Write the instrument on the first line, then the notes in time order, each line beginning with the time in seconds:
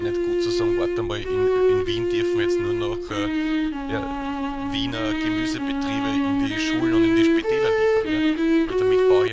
viola
0.00 F4
1.24 F#4
1.85 F4
3.10 D#4
3.71 C#4
4.93 D#4
5.58 C#4
6.49 D#4
6.80 E4
7.43 A4
8.04 D#4
8.36 E4
8.69 F#4